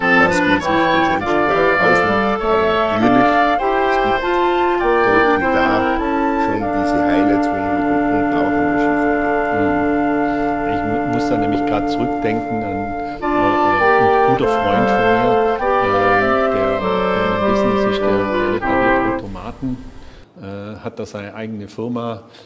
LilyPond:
<<
  \new Staff \with { instrumentName = "flute" } { \time 4/4 \tempo 4 = 100 a''4 g''4 f''2 | e''4 f''4 g''4 a''4 | g''2 a''4 f''4~ | f''1~ |
f''1~ | f''2 a''4 g''4 | f''2 g''8 f''8 e''4 | d''2. c''4 | }
  \new Staff \with { instrumentName = "oboe" } { \time 4/4 a'8 b'8 cis''4 d''2 | cis''4 d''4 c''2 | d''4 c''8 ais'8 a'2~ | a'1~ |
a'1~ | a'2 d''2 | c''2 d''4. c''8~ | c''2 b'4 g'4 | }
  \new Staff \with { instrumentName = "clarinet" } { \time 4/4 c'8 d'8 e'4 f'8 g'8 a'4~ | a'2 g'4 f'4~ | f'8 e'16 d'16 e'2 d'4~ | d'1~ |
d'1~ | d'2 f'4 g'4 | a'2 g'2 | a'4 g'4. f'8 e'4 | }
  \new Staff \with { instrumentName = "bassoon" } { \time 4/4 f4 e4 d8 e8 f8 g8 | a4 d'4 e'4 f'4 | ais4 c'4 cis'4 d'4~ | d'4 d2.~ |
d1~ | d2 d'4 ais4 | a8 g8 a4 b4 c'4 | fis4 g4 g,4 c4 | }
>>